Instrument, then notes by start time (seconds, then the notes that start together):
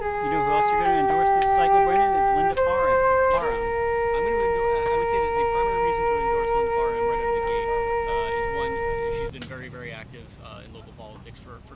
flute
0.00 G#4
0.84 G4
2.55 C5
3.41 A#4